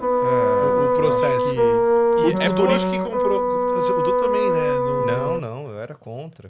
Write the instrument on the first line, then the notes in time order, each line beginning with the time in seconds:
bassoon
0.00 B3
1.55 A#3
2.31 F#3
3.10 B3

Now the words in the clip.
é, o- o processo. acho que- E o, é o por Du isso acho que comprou. O Du também, né? No- Não, no- não, eu era contra.